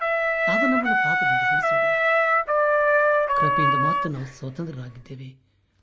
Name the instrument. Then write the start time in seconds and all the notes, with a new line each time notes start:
trumpet
0.00 E5
0.84 F#5
1.62 E5
2.47 D5
3.28 C#5